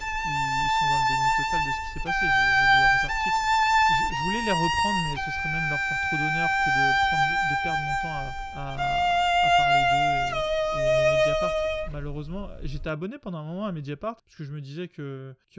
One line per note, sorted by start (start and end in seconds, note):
0.00 2.06 A5
2.06 3.08 G5
3.08 4.11 A5
4.11 5.15 A#5
5.15 8.77 G5
8.77 10.32 F5
10.32 11.87 D#5